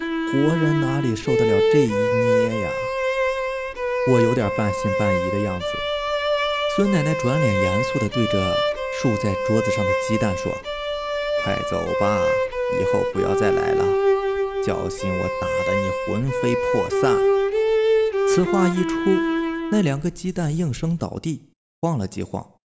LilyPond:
\new Staff \with { instrumentName = "violin" } { \time 4/4 \tempo 4 = 96 e'2 a'4 b'4 | c''2 b'4 c''4~ | c''4 d''2 c''4~ | c''4 d''4 c''2~ |
c''4 d''2 c''4 | b'4 g'2. | c''2 b'4 g'4 | a'4 g'8 f'8 e'2 | }